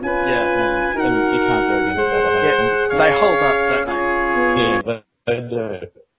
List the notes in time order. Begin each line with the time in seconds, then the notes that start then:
0.00 C#4 F4 B4 G#5
0.92 D#4 F#4 A#4
0.99 F#5
1.94 G#3 G#4 C5
2.89 C#4 C#5 F5
3.86 F4 G#4 C#5
4.34 B3